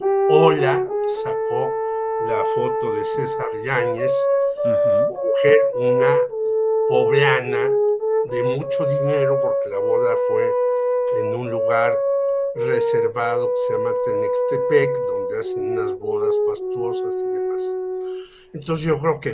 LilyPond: \new Staff \with { instrumentName = "horn" } { \time 4/4 \tempo 4 = 105 g'4 fis'8 gis'8 a'2~ | a'2~ a'8 b'8 cis''4 | d''4 cis''4 b'4 a'4~ | a'4 gis'4 a'8 b'8 cis''4~ |
cis''4 b'2. | cis''2 ais'4 b'4~ | b'2. fis'4 | gis'4 fis'2. | }